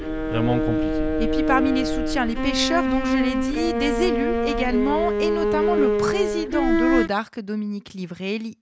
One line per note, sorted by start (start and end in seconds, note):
0.00 2.35 D#3
2.35 3.52 C4
3.55 4.70 A#3
4.70 6.47 G#3
6.52 7.07 E4